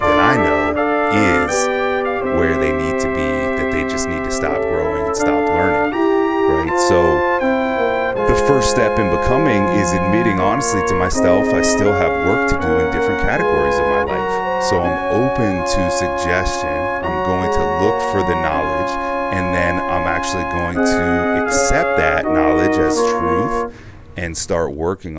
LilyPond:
<<
  \new Staff \with { instrumentName = "trumpet" } { \time 4/4 \tempo 4 = 81 d''8 e''8 f''4 g''8. f''16 e''4~ | e''2. f''4 | ais''4 a''4 g''4 gis''4~ | gis''2 cis''4 dis''4 |
f''4 fis''4 gis''4 ais''4 | gis''2. ais''4~ | ais''4 gis''2. | fis''4 f''4 dis''4 cis''4 | }
  \new Staff \with { instrumentName = "horn" } { \time 4/4 a'4 d''2 c''4~ | c''2 a'2 | g'4 c''2.~ | c''2 ais'4 gis'4~ |
gis'4 ais'4 b'4 ais'8 c''8 | cis''1~ | cis''1 | dis''4 cis''4 ais'2 | }
  \new Staff \with { instrumentName = "trombone" } { \time 4/4 f'8 g'8 a'4 g'2~ | g'2~ g'8 e'8 d'4 | g'4 f'4 e'4 f'4~ | f'2. dis'4 |
cis'2 f'4 fis'4~ | fis'4 f'2 fis'4~ | fis'4 f'2. | gis'2 fis'4 f'4 | }
  \new Staff \with { instrumentName = "tuba" } { \time 4/4 d'4. c'8 b4 c'4~ | c'2 cis'4 d'4 | e'4 f'4 c'8 ais8 gis4~ | gis8 g8 f4 ais4 c'4 |
cis'4 ais4 gis4 fis4 | cis'2. fis8 gis8 | ais8 fis8 cis'2. | c'4 cis'4 dis'4 ais4 | }
>>